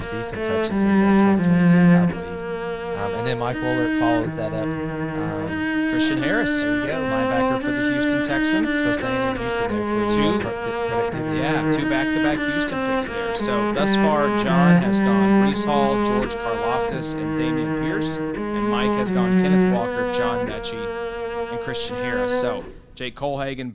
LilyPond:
\new Staff \with { instrumentName = "cello" } { \time 4/4 \tempo 4 = 85 ais8 a8 g4 f4 ais4~ | ais4 dis'4 dis4.~ dis16 dis'16~ | dis'8. d'4 c'4 d'4 dis'16~ | dis'16 d'8 c'8 ais8 gis4 ais4 dis16~ |
dis8. dis'8. d'8 c'8 ais8 gis8 g8 | gis8 f8 g4 gis4 ais4 | dis2 gis4 fis4 | b4 ais2 b4 | }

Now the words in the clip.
see some touches in uh, 2022, I believe. Um, and then Mike Wollert follows that up. Um, Christian Harris, there you go. linebacker for the Houston Texans. So staying in Houston there for the Two- uh, producti- productivity. Yeah, two back-to-back Houston picks there. So thus far, John has gone Breece Hall, George Karlaftis, and Dameon Pierce, and Mike has gone Kenneth Walker, John Mechie, and Christian Harris. So Jake Kohlhagen